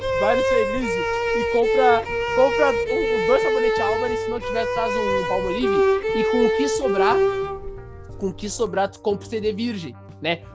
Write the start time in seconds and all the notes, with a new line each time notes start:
0.00 C5
0.80 A#4
1.61 A4
2.04 A#4
2.85 A4
4.40 B4
5.60 G4
6.02 A4
6.82 G4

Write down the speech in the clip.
vai no seu Elísio e compra, compra um, dois sabonetes Albany, se não tiver, traz um Palmolive. E com o que sobrar, com que sobrar, tu compra o CD virgem, né?